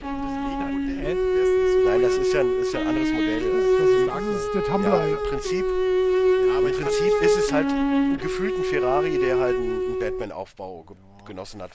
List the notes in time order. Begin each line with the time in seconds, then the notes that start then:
0.02 C#4
1.03 F#4
2.73 D#4
3.40 F#4
4.09 G#4
5.44 F#4
6.81 G#4
7.48 C#4
8.20 F#4